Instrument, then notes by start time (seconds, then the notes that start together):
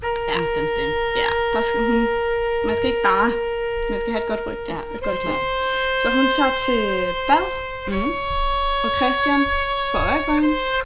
oboe
0.02 A#4
5.01 C5
7.91 C#5
10.42 C5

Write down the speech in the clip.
Ja. instant stemme. Ja, der skal hun, man skal ikke bare, man skal have et godt rygte. Ja, et det godt er klart. Så hun tager til bal, Mm. og Christian får øje på hende,